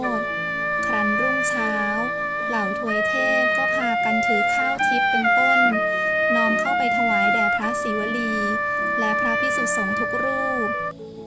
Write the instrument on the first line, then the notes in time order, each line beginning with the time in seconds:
trumpet
0.03 D5
2.86 D#5
3.81 F5
4.78 G5
5.23 F5
5.71 D#5
6.65 F5
7.62 D5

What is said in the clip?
ชน์ครั้นรุ่งเช้าเหล่าถวยเทพก็พากันถือข้าวทิพย์เป็นต้นน้อมเข้าไปถวายแด่พระศิวลีและพระพิสุสงฆ์ทุกรูป